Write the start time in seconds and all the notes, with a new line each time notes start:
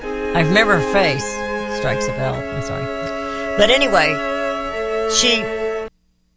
0.00 C4 D#4 G#4 G#5
1.15 G#3 G#4 C5
2.32 C#4 C#5 E5
4.71 A3 A4